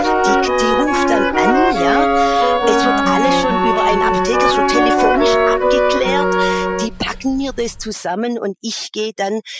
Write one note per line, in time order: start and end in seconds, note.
0.00 0.24 D#4
0.00 0.86 F#4
0.00 0.43 A#4
0.00 0.46 F#5
0.24 0.45 C#4
0.43 0.87 B3
0.43 0.85 D#5
0.43 1.33 G#5
0.85 1.31 C#4
0.85 1.29 F4
0.85 1.07 C#5
1.11 1.32 B4
1.29 1.72 D#4
1.29 1.72 F#4
1.29 1.53 A#4
1.29 1.73 F#5
1.53 1.74 C5
1.72 2.37 C#4
1.72 2.59 G#4
1.72 4.31 C#5
1.72 2.58 F5
2.39 2.60 B3
2.58 2.82 A#3
2.58 3.47 C#4
2.58 3.00 F#5
2.82 3.03 G#3
3.03 3.25 F#3
3.03 3.41 G#5
3.25 3.47 F3
3.41 4.27 A5
3.47 3.69 F#3
3.47 6.90 F#4
3.70 3.91 G#3
3.91 4.00 F#3
4.00 4.10 A3
4.10 4.31 F#3
4.31 4.52 B3
4.31 4.53 D5
4.31 4.74 G#5
4.52 4.71 C#4
4.52 4.97 C#5
4.71 5.14 D4
4.71 5.16 F#5
4.97 5.18 B4
5.16 5.60 A#3
5.16 5.59 C#5
5.16 5.58 E5
5.59 6.02 B3
5.59 6.02 B4
5.59 6.02 D5
6.03 6.90 F#3
6.03 6.89 A#4
6.03 6.91 C#5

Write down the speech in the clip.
die, die ruft dann an, ja. Es wird alles schon über einen Apotheker schon telefonisch abgeklärt. Die packen mir das zusammen und ich gehe dann